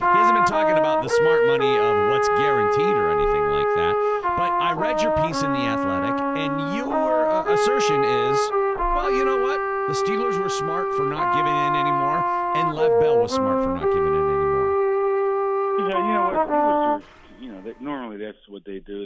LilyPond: \new Staff \with { instrumentName = "trombone" } { \time 4/4 \tempo 4 = 113 f'4 dis'4 ais'4 gis'4~ | gis'1 | f'4 dis'4 cis'2~ | cis'4 dis'4 gis'2 |
g'8 f'8 g'2.~ | g'4 f'2. | ais4 c'4 g'2~ | g'2 f'8. dis'16 d'4 | }